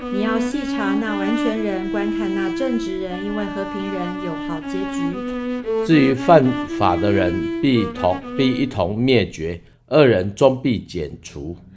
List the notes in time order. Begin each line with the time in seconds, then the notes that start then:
0.00 B3
0.51 C#4
1.06 D4
1.55 E4
3.09 D4
4.62 C#4
5.12 B3
5.63 A3
5.90 B3
6.15 C#4
6.45 D4
6.68 E4
7.74 A#3
7.95 B3
8.09 C#4
8.22 B3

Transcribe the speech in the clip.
你要细查那完全人，观看那正直人，因为和平人有好结局。至于犯法的人，必同必一同灭绝，二人终必剪除。